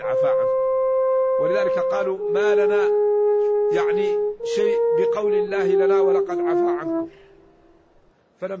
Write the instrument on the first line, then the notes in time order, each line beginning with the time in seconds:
horn
0.00 C5
2.16 G#4
4.39 A#4
5.19 G#4
5.46 G4
6.27 F4
6.81 E4